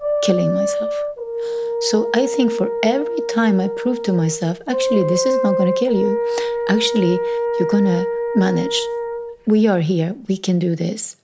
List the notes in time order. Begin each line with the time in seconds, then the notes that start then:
0.00 D5
1.17 A#4
4.70 C5
5.86 A#4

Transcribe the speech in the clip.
killing myself. So I think for every time I prove to myself, actually, this is not going to kill you. Actually, you're going to manage we are here, we can do this.